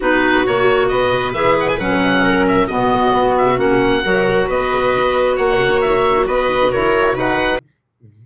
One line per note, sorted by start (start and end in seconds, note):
0.00 0.45 B3
0.00 0.44 D#4
0.00 0.89 F#4
0.00 0.46 B4
0.44 0.90 A#3
0.44 1.33 F#4
0.44 0.88 C#5
0.88 1.33 B3
0.88 2.24 B4
0.88 1.33 D#5
1.33 1.78 E3
1.33 1.79 G#4
1.33 1.55 E5
1.59 1.68 F#5
1.68 1.79 G#5
1.78 2.68 F#3
1.78 2.68 C#4
1.78 2.46 F#5
2.24 2.68 A#4
2.47 2.67 E5
2.67 3.13 B2
2.67 3.57 B3
2.67 4.02 F#4
2.67 3.34 D#5
3.13 3.57 B3
3.37 3.59 E5
3.57 4.02 A#3
3.57 4.02 C#4
3.57 4.49 F#5
4.03 4.48 F#3
4.03 7.59 F#4
4.03 4.46 A#4
4.46 5.37 B3
4.46 5.36 B4
4.46 5.36 D#5
5.36 6.27 A#3
5.36 6.25 C#5
5.36 5.81 F#5
5.81 6.26 E5
6.27 6.72 B3
6.27 6.72 B4
6.27 6.72 D#5
6.72 7.15 E4
6.72 7.15 A#4
6.72 7.16 C#5
7.15 7.59 D#4
7.15 7.59 B4
7.15 7.59 F#5